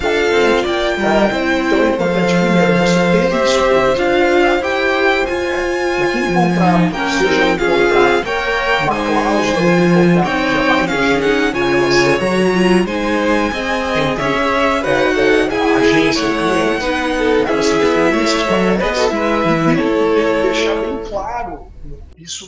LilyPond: <<
  \new Staff \with { instrumentName = "violin" } { \time 4/4 \tempo 4 = 91 f''4 g''2 f''4~ | f''4 e''4 f''4 g''4 | gis''2~ gis''8 g''4 f''8~ | f''8 g''4 gis''2 g''8~ |
g''8 f''8 fis''8 gis''4 ais''4 gis''8~ | gis''4. e''4 fis''4 gis''8~ | gis''8 fis''2 e''4.~ | e''8 dis''8 e''4 cis''2 | }
  \new Staff \with { instrumentName = "violin" } { \time 4/4 a'4 d''8 ais'8 c''2~ | c''1~ | c''2~ c''8 ais'4 gis'8~ | gis'8 cis''4 c''2 cis''8~ |
cis''8 gis'4 cis''2 c''8~ | c''8 dis''4 cis''4 b'8 a'8 gis'8~ | gis'8 cis''4 b'8 a'8 gis'4 cis''8~ | cis''8 b'16 a'16 b'4 a'2 | }
  \new Staff \with { instrumentName = "viola" } { \time 4/4 f'2 e'4 a'4~ | a'4 g'4 f'4 g'4 | f'2 dis'8 cis'8 dis'8 f'8~ | f'8 ais'4 dis'4 f'4 dis'8~ |
dis'8 cis'8 dis'8 f'4 fis'8 f'8 dis'8~ | dis'8 gis'2 fis'4 e'8~ | e'4. dis'4 e'4. | a'8 gis'16 fis'16 e'2. | }
  \new Staff \with { instrumentName = "cello" } { \time 4/4 d'8 c'8 ais8 g8 c'4 f4~ | f4 c'4 d'4 e'4 | f'4. f4 ais8 c'8 cis'8 | c'8 ais4 gis4 f4 c'8~ |
c'8 cis'4 cis4 fis4 gis8~ | gis8 c'4 cis'4 dis'4 e'8~ | e'8 a4 b4 cis'8 b8 a8 | fis8 b8 gis8 e8 a2 | }
>>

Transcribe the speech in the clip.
basicamente. Uh, então é importante, primeiro, você ter isso previsto em contrato. Né? Naquele contrato, seja um contrato uma cláusula daquele contrato que já vai reger a relação entre, entre é, é, a agência e o cliente, né? você definir esses papéis e de, de, deixar bem claro isso